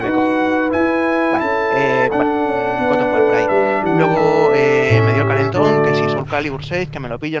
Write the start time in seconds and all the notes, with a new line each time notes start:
0.00 D#4 F#4 B4 F#5
0.70 E4 G#5
1.39 C#4 A4 A5
2.11 D4 F#5
2.45 C#4
2.78 B3 B4
3.13 A3
3.48 G3 E5
3.80 E3 G4 F#5
4.01 G5
4.16 A3 A4 E5
4.88 A2 C#4
5.19 G4
5.52 D3 A3 F#4 D5